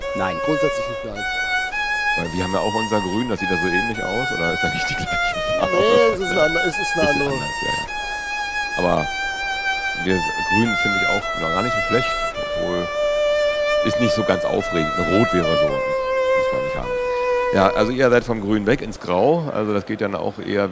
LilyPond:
\new Staff \with { instrumentName = "violin" } { \time 4/4 \tempo 4 = 107 cis''2 fis''4 gis''4 | ais''2 gis''4 fis''4~ | fis''4 f''8 dis''8 cis''4 fis''4 | gis''4 ais''4 gis''2 |
g''2 a''4 f''4 | e''2 d''2~ | d''2 e''4. d''8 | c''2 b'2 | }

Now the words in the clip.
Nein. Grundsätzlich nicht, nein. Weil wir haben ja auch unser Grün, das sieht da so ähnlich aus, oder ist eigentlich die gleiche Farbe? Nee, es ist, eine, es ist eine andere. Anders, ja, ja. Aber wir, Grün finde ich auch gar nicht so schlecht, obwohl ist nicht so ganz aufregend. Eine Rot wäre so, muss man nicht haben. Ja, also ihr seid vom Grün weg ins Grau, also das geht dann auch eher